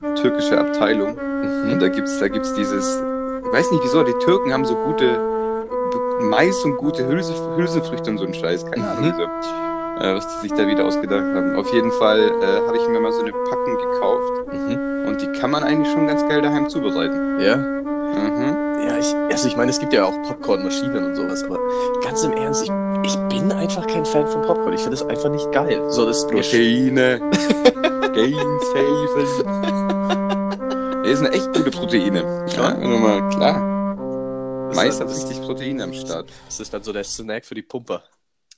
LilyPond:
\new Staff \with { instrumentName = "bassoon" } { \time 4/4 \tempo 4 = 53 d'4 cis'4 c'4 b4 | a4 b4 e4.~ e16 e'16~ | e'4~ e'16 d'8 cis'8 b8 ais4 b16~ | b8. cis'4 d'4 cis'4 d'16~ |
d'2 cis'4 b8 a8 | g4 a4 d2 | d'8 c'8 b4 g4 c'4 | f4 g4 c2 | }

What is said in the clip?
türkische Abteilung Mhm. und da gibt's da gibt's dieses, ich weiß nicht wieso, die Türken haben so gute Mais und gute Hülse, Hülsenfrüchte und so einen Scheiß, keine Mhm. Ahnung wieso, äh, was die sich da wieder ausgedacht haben. Auf jeden Fall äh, habe ich mir mal so eine Packung gekauft Mhm. und die kann man eigentlich schon ganz geil daheim zubereiten. Ja. Mhm. Ja, ich, also ich meine, es gibt ja auch Popcornmaschinen und sowas, aber ganz im Ernst, ich, ich bin einfach kein Fan von Popcorn. Ich finde das einfach nicht geil. So, das Proteine. Gainsaven. Das sind echt gute Proteine. Ja, wenn du mal, klar. ist Mais dann, hat richtig Proteine am Start. ist das dann so der Snack für die Pumper?